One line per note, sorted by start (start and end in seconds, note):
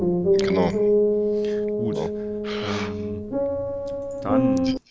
0.00 0.24 F3
0.24 0.71 G3
0.71 3.31 G#3
3.31 4.26 C#4
4.29 4.76 C4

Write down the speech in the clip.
Genau. Gut. Genau. Ähm, dann.